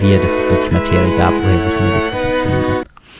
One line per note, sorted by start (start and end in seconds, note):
0.00 0.71 A3
0.00 0.69 D#4
0.00 0.69 F#4
0.00 0.71 B4
0.69 1.42 G#3
0.69 2.10 E4
0.69 1.40 B4
0.69 1.06 E5
1.10 2.83 F#5
1.42 2.12 A3
1.42 2.11 C#5
2.11 2.83 B3
2.11 2.83 D#4
2.11 2.47 B4
2.50 2.83 F#4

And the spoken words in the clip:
wir, dass es wirklich Materie gab, woher wissen wir, dass es die Fiktion gab.